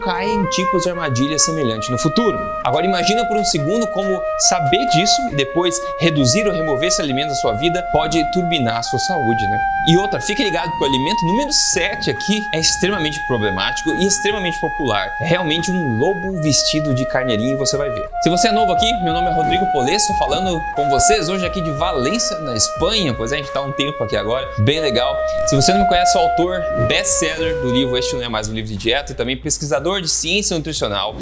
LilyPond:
\new Staff \with { instrumentName = "flute" } { \time 4/4 \tempo 4 = 68 ais'8 c''8 cis''4 dis''4 f''4 | dis''4 f''4 cis''4 dis''4 | f''2 g''4. gis''8 | ais''4 gis''2.~ |
gis''2~ gis''8 dis''4.~ | dis''8 f''4 fis''4 gis''8 fis''16 gis''16 f''8 | dis''2 cis''2 | dis''4 f''4 dis''8 cis''8 b'4 | }